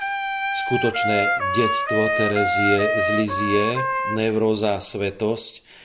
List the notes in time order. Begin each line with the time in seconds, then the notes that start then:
0.00 G5
0.93 F5
1.39 C#5
1.86 D#5
2.34 F5
2.78 D#5
3.28 C#5
3.74 C5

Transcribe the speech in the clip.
skutočné detstvo Terezie z Lizie, nevróza a svetosť.